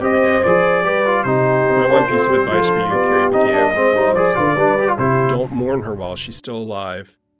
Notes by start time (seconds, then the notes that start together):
0.00 C4 G4 C5 D#5
0.43 F3 G#4 D5
0.84 G3 G4 B4
1.05 F4
1.23 C3 D#4 G4 C5
1.68 C4
1.88 A#3 D4
2.07 A3 C4 F4
2.27 G3 G4
2.50 F3 F4 A4
2.88 B3 G4 D5
3.32 C4 D#4 D#5
3.52 A#3 D4
3.75 G#3 C4 C5
3.94 G3 D#4
4.13 F3 G#4 D5
4.35 D3 F4 B4
4.48 A4
4.55 G3 D4 B4
4.79 G4
4.88 F4
4.97 C3 E4 G4 C5